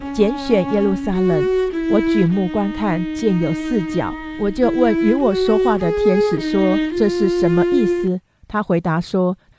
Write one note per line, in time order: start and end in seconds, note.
0.00 1.13 C#4
1.13 1.70 F#4
1.72 2.30 E4
2.31 4.62 D#4
4.62 5.19 E4
5.19 5.77 F#4
5.80 6.37 G#4
6.37 6.91 D#4
6.91 8.06 F4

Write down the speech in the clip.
拣选耶路撒冷，我举目观看，见有四角，我就问与我说话的天使说：“这是什么意思？”他回答说